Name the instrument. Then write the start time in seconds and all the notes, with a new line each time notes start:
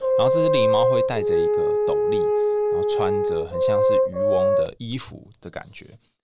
horn
0.00 C5
1.13 G#4
3.51 C5
4.12 C#5